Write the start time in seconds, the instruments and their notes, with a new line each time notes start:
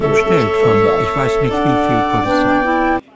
0.00 tuba A3, clarinet A4, viola C#5, flute E5
1.50 tuba D4, viola D5, flute F#5
2.24 tuba B3, clarinet D4, flute G5
2.63 clarinet E4